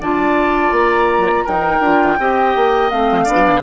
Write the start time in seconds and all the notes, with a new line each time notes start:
0.00 D4 F4 D5 A5
0.71 A#3 A#5
1.44 D#4 A#4 G5
1.80 D4 F4
2.19 C4 G4 D#5
2.55 A#3
2.90 A3 C4 F5
3.24 B3 D4 D5